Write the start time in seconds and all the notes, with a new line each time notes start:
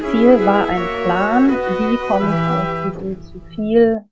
0.00 C#4 E4 G#4 E5
0.39 B3
0.74 A#3 F#4 C#5
1.48 B3 B4 D#5
2.19 E3 G4 E5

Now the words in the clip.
Ziel war ein Plan. Wie komme ich aus diesem zu viel